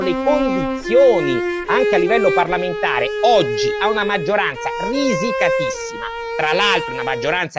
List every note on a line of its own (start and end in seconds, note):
0.00 0.82 C4
0.83 1.65 F4
1.66 2.05 G#4
2.05 2.46 G4
2.48 4.53 G#4
4.54 4.93 A#4
4.93 5.73 C5
5.73 7.37 A#4